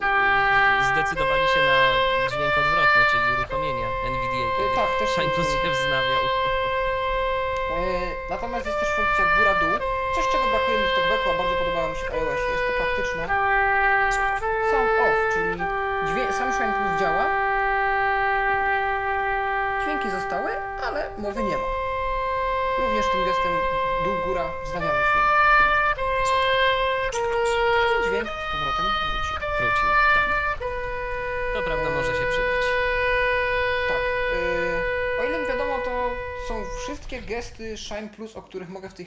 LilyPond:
\new Staff \with { instrumentName = "oboe" } { \time 4/4 \tempo 4 = 52 g'4 c''4 d''4 c''4~ | c''2.~ c''8 d''8~ | d''8 c''2 b'4 g'8~ | g'8 a'4 g'2~ g'8~ |
g'2~ g'8 c''4.~ | c''4. d''4 c''4 ais'8~ | ais'8 dis''4 d''4 b'4.~ | b'1 | }